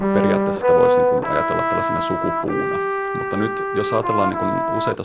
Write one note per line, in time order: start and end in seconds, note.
0.00 0.60 G3
0.60 1.22 B3
1.23 2.47 E4
2.47 4.02 G4
4.02 4.33 F4
4.33 4.94 E4